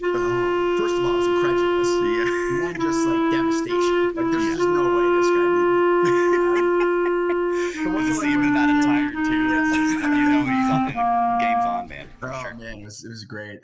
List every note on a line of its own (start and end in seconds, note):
0.00 2.73 F4
2.76 3.67 E4
3.67 4.12 F4
4.13 4.56 E4
4.56 7.73 F4
7.73 8.19 D#4
8.19 9.10 D4
9.12 10.00 D#4
10.00 10.44 D4
10.44 10.89 C4
10.93 11.84 A#3